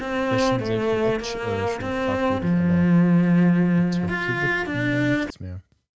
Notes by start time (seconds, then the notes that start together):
0.00 C4
0.59 A3
1.19 A#3
1.81 C4
2.41 F3
4.08 F4
4.66 D4